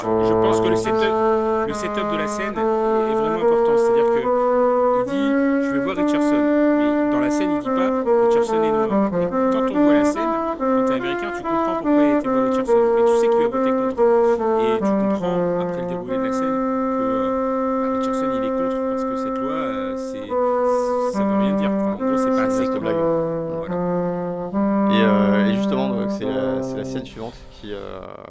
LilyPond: \new Staff \with { instrumentName = "bassoon" } { \time 4/4 \tempo 4 = 71 a,4 a4 gis4 a4 | ais4 b4 cis'4 d'4~ | d'4 c'8 ais8 a8 g16 f16 c'8 d'8 | e'8 c'8 f'8 e'8 d'8 c'8 ais4 |
c'8 ais8 a8 g8 f4 c'4~ | c'1 | b4 g4 c'4 e4 | f4 g2 c4 | }